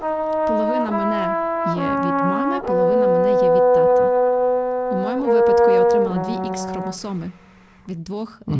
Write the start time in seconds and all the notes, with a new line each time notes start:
0.00 D#4
0.90 E4
1.76 C#4
2.65 B3
5.23 A#3
6.11 F#3